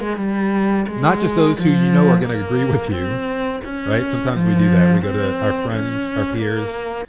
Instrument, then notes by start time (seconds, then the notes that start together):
cello
0.00 G#3
0.16 G3
0.87 G#3
1.58 F3
2.22 A#3
2.91 C4
3.64 C#4
4.35 F3
5.02 C4
5.72 C#4
6.37 A#3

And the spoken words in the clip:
Not just those who you know are going to agree with you, right? Sometimes we do that. We go to our friends, our peers,